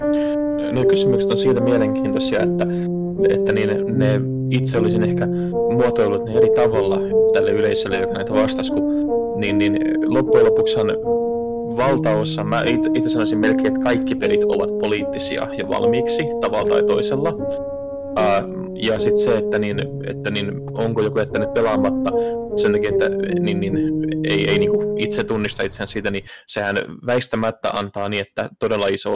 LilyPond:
\new Staff \with { instrumentName = "tuba" } { \time 4/4 \tempo 4 = 76 d'4 g4 c'4 f4 | g4 c4 f4 ais4 | a8 g8 a4 ais8 c'8 d'8 ais8 | dis'4 a4 ais4 dis4 |
dis'4 c'4 gis4 cis'4 | ais4 gis4 cis'4 fis4 | gis4 cis2 cis'8 c'8 | ais8 gis8 g8 f8 dis4 gis4 | }